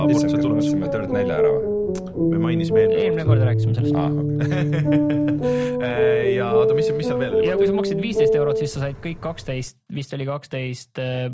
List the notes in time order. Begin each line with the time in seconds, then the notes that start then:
0.00 D4
0.82 C#4
1.09 B3
1.35 A3
1.62 G#3
1.86 F#3
2.17 E3
2.69 A3
3.25 A2
3.79 D3
4.84 D4
5.41 B3
5.95 A3
6.22 G3
6.49 A3
7.03 B3
7.31 A3
7.53 G3
8.14 A3